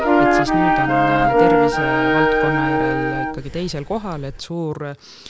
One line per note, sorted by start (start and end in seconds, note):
0.00 0.46 D4
0.00 0.45 F4
0.00 0.21 A#4
0.00 0.46 F5
0.24 0.45 G#4
0.46 0.87 D#4
0.46 1.30 D#4
0.46 0.88 G4
0.46 0.86 G5
0.86 1.29 G#3
0.86 1.27 C5
0.86 1.70 F5
1.27 1.72 A#3
1.27 1.72 D4
1.27 3.37 A#4
1.70 3.39 D#3
1.70 3.39 D#4
1.70 3.38 G5